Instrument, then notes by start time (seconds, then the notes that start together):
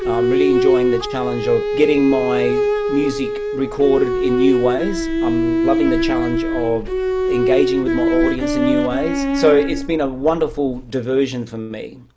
viola
0.00 F#4
1.00 G#4
3.80 F#4
4.78 E4
6.87 F#4
7.85 E4
8.39 D4
8.88 C#4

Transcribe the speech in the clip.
I'm really enjoying the challenge of getting my music recorded in new ways. I'm loving the challenge of engaging with my audience in new ways. So it's been a wonderful diversion for me.